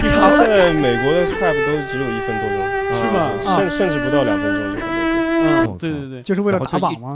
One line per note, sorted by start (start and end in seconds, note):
0.01 0.44 D4
0.44 1.31 G4
1.33 1.74 A4
1.74 3.45 G4
3.45 4.76 D4
4.80 5.66 E4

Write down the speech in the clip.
长了。现在美国的 trap 都只有一分多钟，是吧？甚甚至不到两分钟就很多歌。嗯，对对对，就是为了打榜吗？